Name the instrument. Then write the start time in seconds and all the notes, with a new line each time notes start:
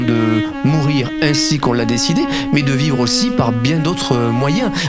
viola
0.00 D#4
0.51 C#4
1.03 D#4
1.60 C#4
2.59 B3
3.74 C#4